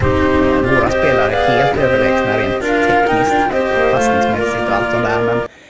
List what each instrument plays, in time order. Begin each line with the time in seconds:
0.00 double bass C4, cello D#4, clarinet G4, flute C5
0.64 cello F4, flute D5
0.87 cello G4, clarinet C5, flute D#5
1.29 double bass B3, cello G#4, clarinet D5, flute F5
1.75 double bass C4, cello G4, clarinet C5, flute D#5
2.60 double bass D4, cello F4, clarinet A#4
2.67 flute F5
3.06 cello D#4, double bass D#4, flute G5
3.28 double bass D4, cello F4
3.48 double bass C4, cello G4, clarinet C5, flute D#5
3.74 double bass A#3
3.93 double bass A3, cello F4, flute F5
4.36 double bass A#3, clarinet A#4, flute D5